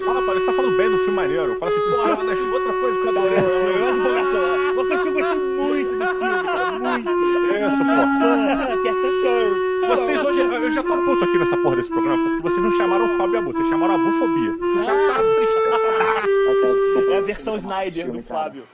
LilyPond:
\new Staff \with { instrumentName = "clarinet" } { \time 4/4 \tempo 4 = 111 fis'2. gis'4 | fis'1~ | fis'1~ | fis'4 f'4 cis'2 |
fis'2. f'8 dis'8 | f'2 e'4 f'4~ | f'4 e'2 f'8 g'8 | a'2 g'2 | }